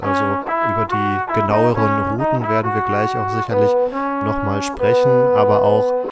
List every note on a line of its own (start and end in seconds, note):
0.02 0.46 C#4
0.47 0.89 E4
0.89 1.28 F#4
1.28 1.50 E4
1.51 1.73 D#4
1.75 2.19 C#4
2.19 2.40 D#4
2.42 2.63 E4
2.63 3.49 F#4
3.49 3.91 B3
3.91 4.77 C#4
4.78 6.08 B3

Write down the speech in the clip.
Also über die genaueren Routen werden wir gleich auch sicherlich nochmal sprechen, aber auch